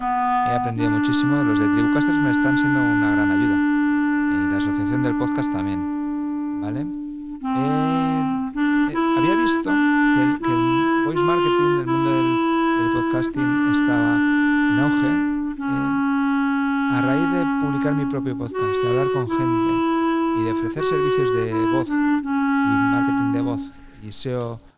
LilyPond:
\new Staff \with { instrumentName = "clarinet" } { \time 4/4 \tempo 4 = 81 b4 d'2.~ | d'1~ | d'2 c'4. d'8 | e'4 d'4 e'4 f'4 |
e'2 d'2~ | d'4 cis'2.~ | cis'4 fis'4 e'2 | fis'4 e'8 d'8 cis'2 | }